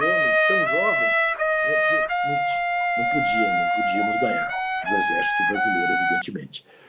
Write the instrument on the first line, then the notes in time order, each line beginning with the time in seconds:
trumpet
0.00 D#5
0.66 E5
1.38 D#5
2.09 F5
4.49 F#5
4.85 G#5
5.54 F#5